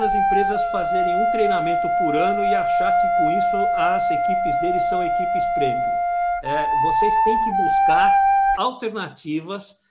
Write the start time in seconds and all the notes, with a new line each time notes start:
0.00 G5
0.53 F5
6.44 A5
7.50 G5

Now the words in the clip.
as empresas fazerem um treinamento por ano e achar que, com isso, as equipes deles são equipes premium. É, vocês têm que buscar alternativas